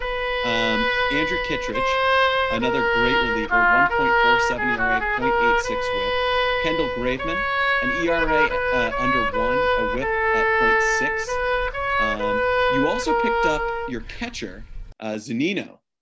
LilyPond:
\new Staff \with { instrumentName = "oboe" } { \time 4/4 \tempo 4 = 138 b'1 | c''2 ais'2 | f'4 ais'4. gis'8 fis'8 gis'8 | ais'4 b'2.~ |
b'8 cis''2 b'8 ais'8 b'8~ | b'8 cis''4 b'4. a'4~ | a'2 b'4 cis''4 | b'2 ais'2 | }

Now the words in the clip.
Um, Andrew Kittredge, another great reliever, 1.47 ERA, 0.86 whip. Kendall Graveman, an ERA uh, under one, a whip at 0.6. Um, you also picked up your catcher, uh, Zunino,